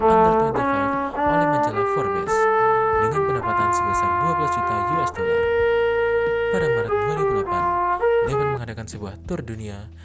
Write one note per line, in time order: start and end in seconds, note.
0.00 0.54 A3
0.56 1.13 C#4
1.15 1.72 D4
1.72 2.26 G4
2.26 3.12 A4
3.12 3.41 G4
3.42 5.13 F4
5.15 6.86 A#4
6.88 7.16 G#4
7.16 7.45 G4
7.45 7.99 F4
7.99 8.28 A#4
8.31 8.57 G#4